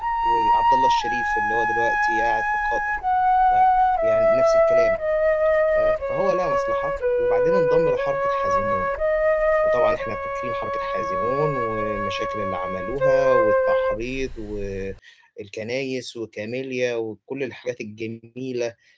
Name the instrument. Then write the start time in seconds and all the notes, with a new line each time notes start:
flute
0.00 A#5
1.00 G#5
3.00 F#5
3.97 E5
4.97 D#5
5.98 C#5
7.00 B4
7.96 C#5
8.96 D#5
9.98 C#5
12.99 C5